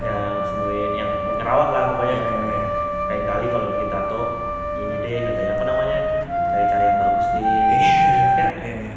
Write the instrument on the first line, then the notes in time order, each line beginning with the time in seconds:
flute
0.00 D5
5.10 D#5
6.26 F5
7.38 G5